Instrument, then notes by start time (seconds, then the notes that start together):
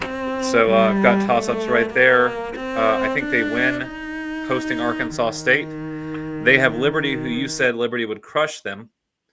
cello
0.00 C4
0.66 G3
1.29 A3
1.90 A#3
2.55 C4
3.19 D4
3.82 D#4
5.10 D#3